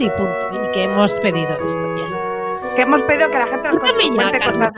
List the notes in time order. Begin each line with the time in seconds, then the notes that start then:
0.00 A#3 F#4 C#5 E5
0.52 B3 B4 D#5
0.78 A#3
1.03 G#3 E4 E5
1.29 F#3 F#4 D#5
1.58 E3 G#4 C#5
2.07 F#3 F#4 A#4
2.60 B3 B4 D5
2.88 A3
3.11 G#3 E4 E5
3.39 D5
3.65 A3 A4 C#5
3.94 G3
4.16 F#3 D4 D5
4.42 E3 E4 G4